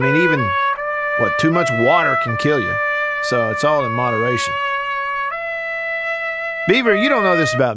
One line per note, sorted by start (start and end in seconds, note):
0.00 0.37 B4
0.37 0.75 C#5
0.76 1.52 D5
1.52 2.27 E5
2.27 3.78 D5
3.78 5.30 C#5
5.30 6.82 E5
6.84 7.59 D#5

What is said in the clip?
mean, even what too much water can kill you. So it's all in moderation. Beaver, you don't know this about